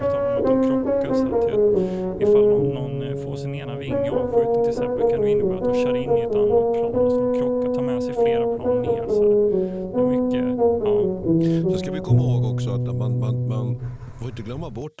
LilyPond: \new Staff \with { instrumentName = "tuba" } { \time 4/4 \tempo 4 = 139 cis'4 c'4 cis'8 c'8 ais8 gis8 | fis4 gis4 cis2~ | cis4 cis'8 b8 ais4 b8 ais8 | gis8 fis8 b4 ais8 gis8 ais4 |
b2. ais4 | b8 ais8 gis4 fis4 b4~ | b8 ais8 gis8 fis8 e4 fis4 | b,1 | }